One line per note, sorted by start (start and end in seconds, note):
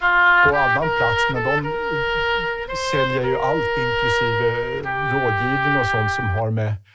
0.00 0.52 F4
0.52 0.79 G4
0.81 1.34 A#4
1.34 1.61 A4
1.63 2.67 A#4
2.67 3.21 C5
3.22 4.83 A#4
4.83 6.42 G4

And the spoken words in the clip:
på annan plats, men de säljer ju allt inklusive eh, rådgivning och sånt som har med